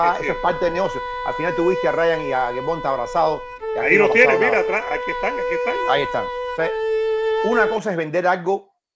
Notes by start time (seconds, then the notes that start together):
0.00 B4
3.59 A4
4.79 B4
6.58 A4